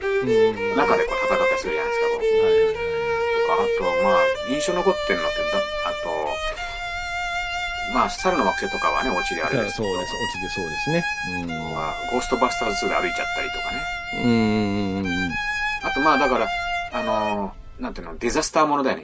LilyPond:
\new Staff \with { instrumentName = "violin" } { \time 4/4 \tempo 4 = 110 g'8 a'8 ais'4 c''4 ais'4 | a'4 ais'2 c''4 | d''2.~ d''8 dis''8 | f''2. g''4~ |
g''2 ais''4 gis''4~ | gis''4 f''2.~ | f''2.~ f''8 g''8 | gis''4 g''4 f''4 dis''4 | }